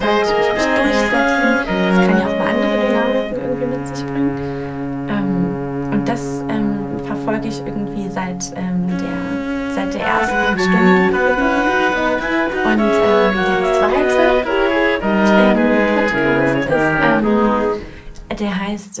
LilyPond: <<
  \new Staff \with { instrumentName = "clarinet" } { \time 4/4 \tempo 4 = 108 dis''2 f''4 dis''8 f''16 fis''16 | dis''2 f''2~ | f''1~ | f''1~ |
f''2 fis''4 a''4 | fis''2 gis''8 fis''8 e''4 | fis''8 e''8 dis''4 cis''4 dis''4 | b'4 ais'8 b'16 cis''16 ais'4 gis'4 | }
  \new Staff \with { instrumentName = "oboe" } { \time 4/4 c''8 ais'8 gis'2 ais'4 | gis'1~ | gis'1~ | gis'1~ |
gis'2 a'8 b'8 cis''4 | b'2. cis''4~ | cis''4 b'4 ais'8 gis'8 ais'4 | gis'2 g'4 dis'4 | }
  \new Staff \with { instrumentName = "horn" } { \time 4/4 gis'4 dis'8 c'8 cis'8 c'8 cis'4~ | cis'4 c'4 cis'2~ | cis'1~ | cis'1~ |
cis'2. fis'4~ | fis'8 e'8 fis'8 dis'8 e'8 fis'8 gis'4 | fis'2 g'8 gis'8 dis'4~ | dis'4 e'4 dis'8 cis'8 b4 | }
  \new Staff \with { instrumentName = "cello" } { \time 4/4 gis8 ais8 c'8 gis8 cis'4 fis4 | gis2 cis2~ | cis1~ | cis1 |
cis'2 a8 gis8 fis4 | b8 cis'8 dis'8 b8 e'8 dis'8 cis'8 b8 | ais4 b4 e'4 g4 | gis4 cis4 dis4 gis4 | }
>>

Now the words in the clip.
sein, ich muss mich durchsetzen. Das kann ja auch mal andere Dynamiken irgendwie mit sich bringen. Ähm, und das ähm, verfolge ich irgendwie seit, ähm, der, seit der ersten Stunde irgendwie. Und der zweite Podcast ist Der heißt